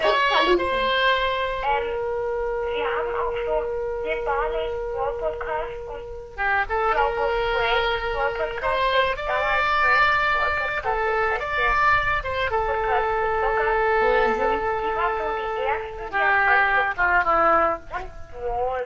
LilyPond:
\new Staff \with { instrumentName = "oboe" } { \time 4/4 \tempo 4 = 108 cis''4 c''2 ais'4~ | ais'1~ | ais'2.~ ais'8 g'8 | a'8 ais'2. c''8~ |
c''8 d''2. a'8~ | a'8 d''4. c''8 a'4.~ | a'1~ | a'4 g'4. f'8 e'4 | }